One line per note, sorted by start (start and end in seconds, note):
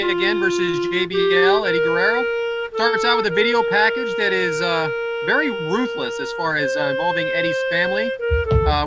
0.00 1.10 F4
1.11 1.61 G4
1.61 2.70 A#4
2.71 3.26 A4
3.27 6.55 A#4
6.58 8.19 C5
8.19 8.45 A#4
8.45 8.71 A4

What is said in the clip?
again versus JBL, Eddie Guerrero. Starts out with a video package that is uh, very ruthless as far as uh, involving Eddie's family. Uh,